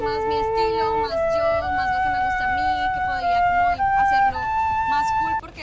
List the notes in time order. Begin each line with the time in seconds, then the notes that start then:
0.00 A4
1.09 E5
1.60 F#5
3.21 F5
3.77 G5
4.33 A5